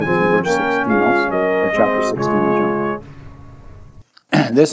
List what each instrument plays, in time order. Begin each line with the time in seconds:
0.00 tuba F3, trombone C4, horn G#4, trumpet G#5
0.42 tuba A#3, trombone C#4, horn A#4, trumpet G5
0.85 tuba G#3, horn F4, trumpet F5
1.30 tuba F#3, horn A#4, trumpet D#5
1.72 tuba G#3, trombone C4, horn G#4
1.95 horn F#4
2.14 tuba C#3, trombone G#3, horn F4, trumpet C#5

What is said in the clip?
It's in verse 16 also, or chapter 16 of John. this